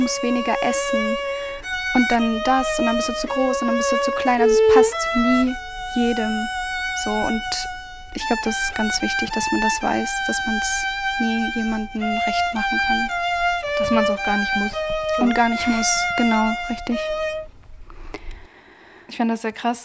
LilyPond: \new Staff \with { instrumentName = "violin" } { \time 4/4 \tempo 4 = 110 cis''2. fis''4 | dis''2 cis''2 | a'4 e''4 fis''2~ | fis''2. a''8 g''8 |
fis''8 g''8 a''4 g''2~ | g''2 f''4 g''4 | f''4 d''4 g''4 dis''4 | f''2. dis''4 | }